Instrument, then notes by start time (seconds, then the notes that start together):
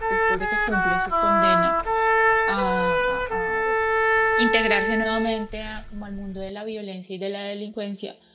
oboe
0.00 A4
0.39 G#4
0.71 F#4
1.10 E4
1.85 A4
2.56 B4
3.30 A4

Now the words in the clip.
después de que cumple su condena, a, integrarse nuevamente como al mundo de la violencia y de la delincuencia,